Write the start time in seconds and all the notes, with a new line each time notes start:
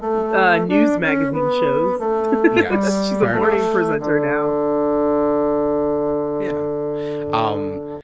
0.00 A3
0.68 D4
1.01 C#4
1.32 B3
1.98 A3
2.69 G3
3.32 A3
3.99 D3